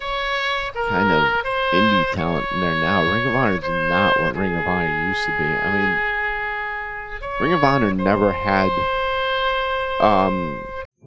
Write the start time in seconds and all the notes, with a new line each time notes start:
0.00 C#5
0.74 A#4
1.44 C5
2.17 C#5
3.61 C5
4.34 G#4
7.21 C#5
7.97 C5